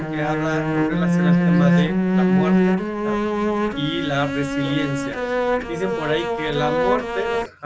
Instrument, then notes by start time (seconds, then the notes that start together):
cello
0.00 D#3
0.91 F3
1.87 F#3
2.78 G#3
3.72 C#4
5.13 B3
5.62 A#3
6.53 B3
6.99 A#3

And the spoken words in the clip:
que habla con relación al tema de la muerte y la resiliencia. Dicen por ahí que la muerte